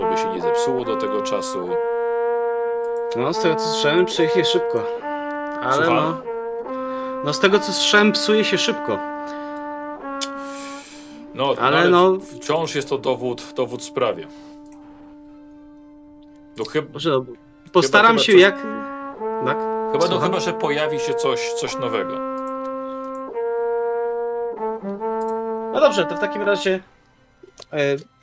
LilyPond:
\new Staff \with { instrumentName = "trombone" } { \time 4/4 \tempo 4 = 72 a8 ais8 c'4 ais2 | a4 ais4 d'4 c'8 ais8 | c'4 d'2. | cis'4 d'2.~ |
d'1~ | d'2 cis'4 a4~ | a4 ais4 c'2 | ais4. a16 g16 a4 d'4 | }